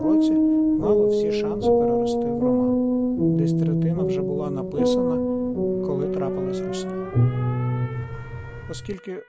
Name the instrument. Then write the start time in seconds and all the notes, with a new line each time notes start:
tuba
0.00 D#4
0.81 G#3
1.62 A#3
2.40 B3
3.17 E3
3.95 F#3
4.77 B3
5.54 F#3
7.15 B2